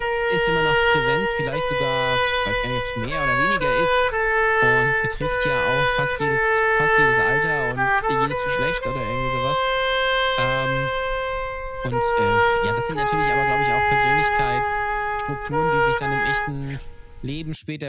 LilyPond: \new Staff \with { instrumentName = "oboe" } { \time 4/4 \tempo 4 = 116 ais'2. b'4~ | b'2 cis''4 b'4 | a'2 b'2 | a'2. g'8 a'8 |
b'4 c''2.~ | c''2. ais'4~ | ais'4 gis'2.~ | gis'2 ais'4 gis'4 | }